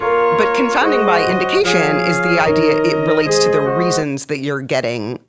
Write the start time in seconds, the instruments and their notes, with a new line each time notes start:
0.00 tuba A#3, trombone F4, horn A#4, trumpet C#5
0.80 tuba G#3, trombone F#4, horn C5, trumpet D#5
1.26 tuba F#3
1.61 tuba F3, trombone G#4, horn C#5, trumpet F5
2.43 tuba D#3, trombone A#4, trumpet D#5
3.24 tuba G#3, trombone G#4, horn C5
3.65 trombone F#4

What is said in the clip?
But confounding by indication is the idea it relates to the reasons that you're getting